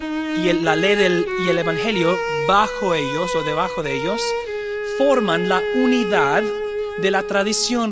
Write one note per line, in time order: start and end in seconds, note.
0.00 0.64 D#4
0.64 1.26 G#4
1.26 1.58 F#4
1.61 1.90 G#4
1.90 2.54 A#4
2.54 3.82 B4
3.83 4.46 A#4
4.46 7.81 G#4